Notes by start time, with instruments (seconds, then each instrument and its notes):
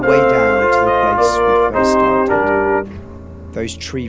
0.00 tuba A3, trombone C4, horn C5, trumpet F5
0.61 trombone F4
0.86 trumpet D#5
1.16 tuba A#3, horn A#4, trumpet D5
1.72 tuba C4, trombone D#4, horn G4, trumpet C5
2.27 tuba G3, trombone D4, trumpet A#4